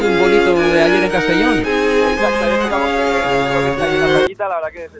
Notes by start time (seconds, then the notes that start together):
0.00 C#4 F4 G#4 F5
0.55 D4 A#4 G#5
1.09 D#4 F#5
1.64 C4 G#4 G#5
2.15 G#3 G#4 C5
2.59 F#5
2.69 C#4 C#5 F5
3.24 C#3
3.76 D#3 F#4 F#5
4.05 C5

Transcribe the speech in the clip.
De un bolito de ayer en Castellón. Exacto, ayer tocamos en el Nudo Beach ahí en la playita, la verdad que se